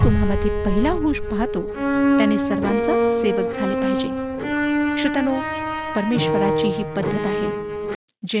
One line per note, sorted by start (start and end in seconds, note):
0.00 1.74 G#3
1.74 2.63 C#4
2.65 3.52 A#3
3.52 4.40 C4
4.42 5.29 D4
5.29 6.16 D#4
6.16 7.04 D#3
7.05 7.94 G#3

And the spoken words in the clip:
तुम्हामध्ये पहिला होऊ पाहतो त्याने सर्वांचा सेवक झाले पाहिजे. श्रोतानो परमेश्वराची ही पद्धत आहे जे